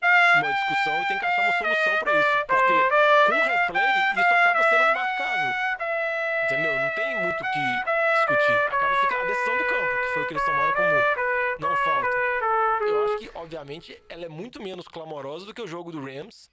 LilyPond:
\new Staff \with { instrumentName = "trumpet" } { \time 4/4 \tempo 4 = 145 f''4 g''2 f''4 | dis''4 d''4 c''4 d''4 | e''8 f''8 g''4 f''4 e''4 | fis''2 e''2~ |
e''2 fis''4 e''4 | d''4 cis''4 b'2~ | b'4 cis''4 d''4 b'4 | cis''4 b'4 a'4 gis'4 | }